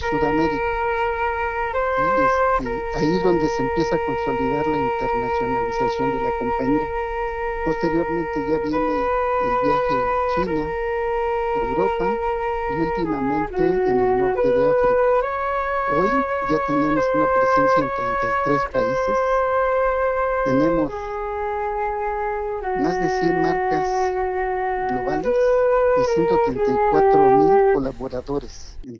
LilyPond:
\new Staff \with { instrumentName = "flute" } { \time 4/4 \tempo 4 = 69 ais'2 c''4 ais'4~ | ais'1~ | ais'2 b'2 | ais'2. gis'8 fis'8~ |
fis'8 b'4 cis''2 c''8~ | c''8 cis''4 c''2~ c''8 | gis'2 fis'2~ | fis'4 b'4 ais'8 gis'8 g'4 | }